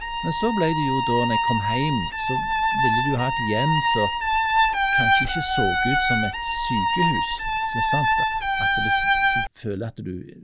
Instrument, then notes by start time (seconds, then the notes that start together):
violin
0.00 A#5
2.11 A5
3.18 A#5
4.21 A5
4.73 G5
5.27 F#5
6.33 A#5
7.38 A5
8.41 G5